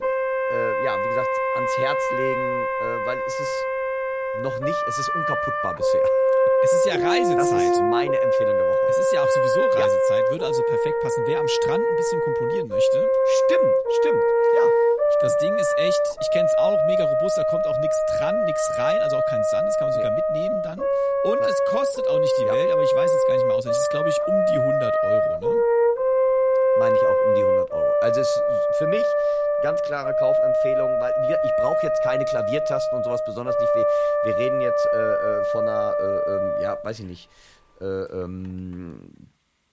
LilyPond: \new Staff \with { instrumentName = "horn" } { \time 4/4 \tempo 4 = 52 c''1 | d''4 c''4 f'4 c''4~ | c''4 ais'2 c''4 | ais'4 d''4 dis''2~ |
dis''2 cis''4 c''4~ | c''8 d''8 dis''4 ais'8 c''4. | d''2 dis''2~ | dis''4 d''2. | }